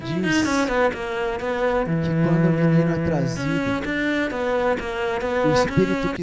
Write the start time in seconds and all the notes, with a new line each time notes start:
0.01 E4
0.23 D#4
0.45 C#4
0.68 B3
0.93 A#3
1.40 B3
1.86 E3
3.36 C#4
3.85 D4
4.30 B3
4.79 A#3
5.21 B3
5.68 C#4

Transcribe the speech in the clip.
diz que quando o menino é trazido, o espírito que